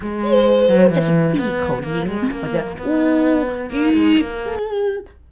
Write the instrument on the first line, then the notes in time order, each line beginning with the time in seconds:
cello
0.01 G#3
0.69 F#3
0.89 E3
1.38 B3
1.83 A#3
2.06 G#3
2.31 A#3
2.78 B3
3.70 A#3
3.93 G#3
4.17 A#3